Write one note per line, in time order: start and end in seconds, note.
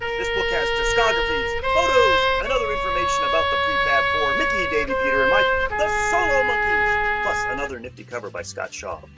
0.00 1.62 A#4
1.62 2.43 C5
2.44 4.87 C#5
4.88 5.69 C5
5.70 7.70 G#4